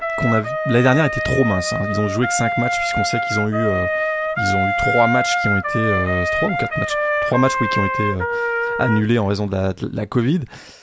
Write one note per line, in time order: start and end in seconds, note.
0.00 0.43 E5
0.43 2.21 D#5
2.21 3.49 F5
3.51 4.35 D#5
4.35 5.63 F5
5.63 6.05 D5
6.05 6.48 D#5
6.48 6.69 F5
6.70 6.89 D#5
6.89 7.31 D5
7.33 8.18 C5
8.19 9.04 A#4